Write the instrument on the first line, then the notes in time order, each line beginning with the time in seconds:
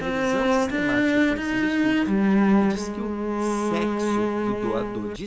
cello
0.00 C4
0.70 D4
1.37 D#4
2.06 G3
2.75 G#3